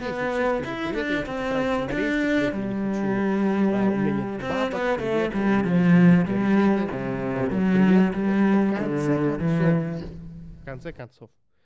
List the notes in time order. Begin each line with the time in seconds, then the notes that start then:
0.00 B3
0.64 E4
0.93 D4
1.25 C4
1.91 D4
2.52 G3
4.41 C4
4.71 B3
4.99 A3
5.33 G3
5.64 F3
6.25 G3
6.91 C3
7.50 F#3
8.13 G3
8.79 D3
9.38 E3